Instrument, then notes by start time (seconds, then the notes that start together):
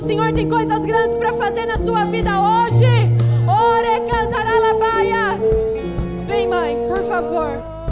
tuba
0.00 D#3
0.89 A#3
1.77 F3
2.69 A#2
3.57 A#3
4.48 A3
4.94 G3
5.39 A3
5.82 F3
6.28 A#3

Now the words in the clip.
Senhor tem coisas grandes para fazer na sua vida hoje. Ore cantaralabaias. Vem, mãe, por favor.